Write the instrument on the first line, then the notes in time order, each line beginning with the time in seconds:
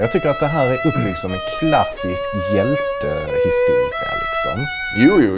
violin
0.01 E5
1.27 D#5
1.96 C#5
3.27 B4
3.91 E5
4.55 F#5